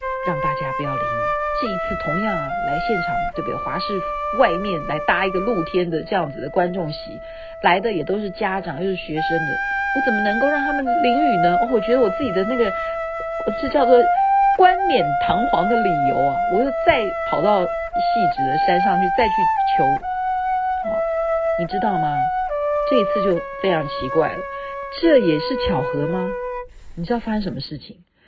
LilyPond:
\new Staff \with { instrumentName = "flute" } { \time 4/4 \tempo 4 = 72 c''4 d''4 e''4 f''4 | d''2. e''4~ | e''2. g''4~ | g''4 f''4 e''2~ |
e''8 f''8 g''8 f''16 g''16 f''2 | e''4. f''8 g''4 a''8 g''8 | fis''4 e''4 fis''4 d''4 | cis''2 b'2 | }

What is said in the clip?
让大家不要淋雨，这一次同样啊来现场，对不对？华视外面来搭一个露天的这样子的观众席，来的也都是家长又是学生的，我怎么能够让他们淋雨呢？我觉得我自己的那个这叫做冠冕堂皇的理由啊，我又再跑到细致的山上去再去求，哦，你知道吗？这一次就非常奇怪了，这也是巧合吗？你知道发生什么事情？